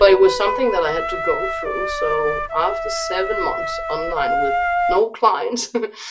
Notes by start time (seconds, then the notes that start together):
0.02 B4
0.84 E5
1.64 D5
2.48 E5
4.14 F5